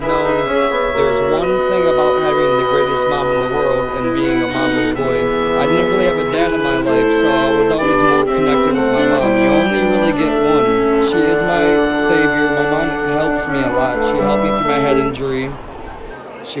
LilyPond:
<<
  \new Staff \with { instrumentName = "oboe" } { \time 4/4 \tempo 4 = 127 e''2. dis''4~ | dis''1~ | dis''4 fis''4. e''4.~ | e''4. b'4 c''4.~ |
c''8 d''4 e''4 fis''4 g''8~ | g''4. e''2 fis''8~ | fis''1~ | fis''2 e''2 | }
  \new Staff \with { instrumentName = "horn" } { \time 4/4 b'4 cis''2 b'4~ | b'1~ | b'2 a'8 gis'4.~ | gis'2~ gis'8 a'4.~ |
a'8 g'2 c''4.~ | c''8 b'4 a'2~ a'8~ | a'1~ | a'4 b'2 a'8 g'8 | }
  \new Staff \with { instrumentName = "viola" } { \time 4/4 gis'2 fis'2~ | fis'1~ | fis'8 e'4 dis'4 b4.~ | b4. e'2~ e'8~ |
e'8 d'4 c'4. d'8 e'8~ | e'8 d'2 cis'4 d'8~ | d'1~ | d'2. cis'4 | }
  \new Staff \with { instrumentName = "bassoon" } { \time 4/4 e'8 dis'8 cis'8 b8 ais4 b4~ | b1~ | b4. b,4 e4.~ | e2~ e8 a4.~ |
a8 b4 c'8 b8 a4 g8~ | g4. a2 d8~ | d1 | d'8 cis'8 b8 a8 g4 a4 | }
>>